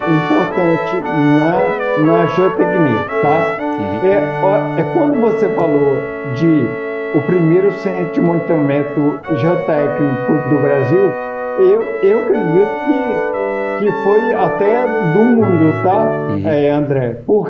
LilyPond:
<<
  \new Staff \with { instrumentName = "trumpet" } { \time 4/4 \tempo 4 = 117 d''4 e''4 fis''4 e''8 d''8 | cis''4 d''4 e''4 fis''4~ | fis''2 e''2~ | e''1~ |
e''2 fis''4 dis''4~ | dis''2. e''4 | fis''2 e''4 a''4 | d''8 e''8 fis''4 e''4 d''4 | }
  \new Staff \with { instrumentName = "horn" } { \time 4/4 a'2. b'4 | a'4. gis'8 a'2~ | a'1~ | a'1~ |
a'2 cis''4 b'4~ | b'2. a'4~ | a'4 b'2 a'4~ | a'8 b'8 a'8 g'4 fis'4. | }
  \new Staff \with { instrumentName = "trombone" } { \time 4/4 fis'4 e'4 d'4 b4 | e'4 d'4 cis'4 d'4~ | d'2 cis'2~ | cis'1~ |
cis'2 fis'2~ | fis'2. e'4 | d'2. cis'4 | d'2 cis'4 a4 | }
  \new Staff \with { instrumentName = "tuba" } { \time 4/4 d'4 cis'4 d'4 gis4 | a4 b4 a4 d'4 | d2 a2~ | a1~ |
a2 ais4 b4~ | b2. cis'4 | d'8 cis'8 b8 a8 g2 | fis8 g8 a4 a,4 d4 | }
>>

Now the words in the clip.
importante na, na geotecnia, tá? Uhum. É, é quando você falou de o primeiro centro de monitoramento geotécnico do Brasil, eu, eu acredito que, que foi até do mundo, tá, uhum. é, André? Por